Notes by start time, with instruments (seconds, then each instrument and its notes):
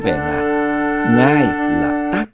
0.00 bassoon D3, clarinet D4, oboe A4, flute F#5
1.55 bassoon D4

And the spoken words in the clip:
về Ngài. Ngài là tác